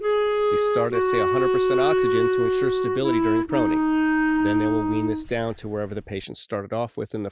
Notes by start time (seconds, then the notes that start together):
0.00 G#4
0.90 F#4
3.00 E4
3.49 D#4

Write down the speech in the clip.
they start at, say, 100% oxygen to ensure stability during proning. Then they will wean this down to wherever the patient started off with in the